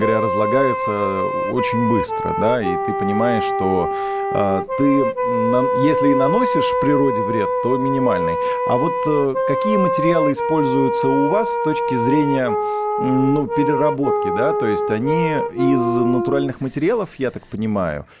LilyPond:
\new Staff \with { instrumentName = "saxophone" } { \time 4/4 \tempo 4 = 116 c''2. b'4 | a'4 g'2.~ | g'4 c''4 b'2~ | b'1~ |
b'2 c''2 | ais'1 | gis'2 ais'4 gis'4~ | gis'4 ais'4 f'2 | }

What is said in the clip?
говоря, разлагается очень быстро, да, и ты понимаешь, что э, ты, если и наносишь природе вред, то минимальный. А вот э, какие материалы используются у вас с точки зрения ну, переработки, да, то есть они из натуральных материалов, я так понимаю,